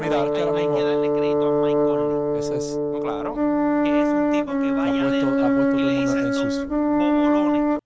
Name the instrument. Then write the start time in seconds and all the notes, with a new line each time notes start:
bassoon
0.00 D3
3.34 D4
4.45 C#4
6.68 D4